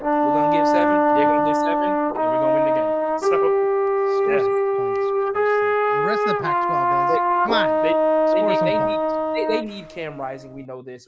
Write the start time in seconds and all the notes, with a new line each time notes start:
0.00 D4
2.16 D#4
3.21 G4
5.34 G#4
6.42 F4
7.51 D#4